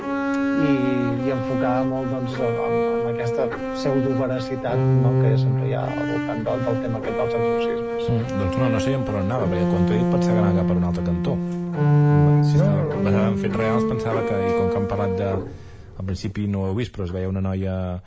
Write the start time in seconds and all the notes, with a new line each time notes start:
0.00 C#4
1.17 C4
2.35 A#3
3.54 C4
4.69 C3
5.86 D4
6.44 C4
7.06 A#3
8.22 C4
9.42 F3
11.75 D3
12.94 G3
13.53 A3
14.14 A#3